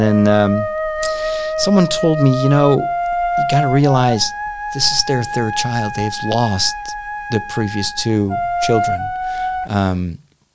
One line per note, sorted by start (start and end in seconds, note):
0.00 2.76 D#5
2.76 3.79 F5
3.80 4.14 F#5
4.14 8.28 G#5
8.28 8.96 F5
8.96 9.65 F#5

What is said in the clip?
then um, someone told me, you know, you got to realize this is their third child. They've lost the previous two children um,